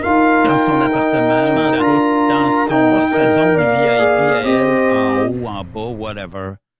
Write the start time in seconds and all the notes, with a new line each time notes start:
0.00 D#4 F4 A#4 F5
0.48 G5
0.92 D#4
1.78 D4 F4 A#5
2.67 D#4 G5
3.11 A#4 D#5
3.54 A#3 D5 F5
3.98 G#4
4.42 C4 G4 C5 D#5